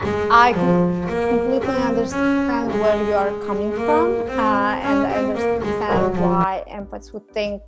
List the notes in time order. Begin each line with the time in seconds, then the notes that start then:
0.03 G#3
0.54 F3
1.08 A#3
1.64 C4
2.11 C#4
2.71 G#3
3.77 A#3
4.28 C4
4.82 C#4
5.11 C4
5.34 A#3
5.63 G#3
5.94 F#3
6.15 F3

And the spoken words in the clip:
I completely understand where you are coming from, uh, and I understand why empaths would think